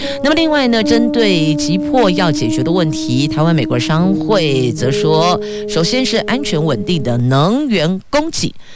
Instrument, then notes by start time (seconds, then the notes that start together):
tuba
0.00 C#4
0.81 D4
2.37 D#4
4.00 D#3
4.77 G#3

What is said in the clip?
那么另外呢，针对急迫要解决的问题，台湾美国商会则说，首先是安全稳定的能源供给、